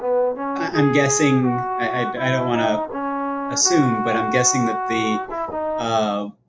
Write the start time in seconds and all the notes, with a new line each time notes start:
0.00 B3
0.35 C#4
0.74 G#4
1.43 F#4
2.16 E4
2.52 D#4
2.92 C#4
3.64 F#4
5.30 E4
5.51 D#4